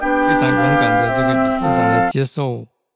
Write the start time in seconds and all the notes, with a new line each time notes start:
0.00 B3 D4 G4 G5
0.55 F5
1.06 C4 E5
1.59 F3 A4 F5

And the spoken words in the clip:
非常勇敢的这个理事长来接受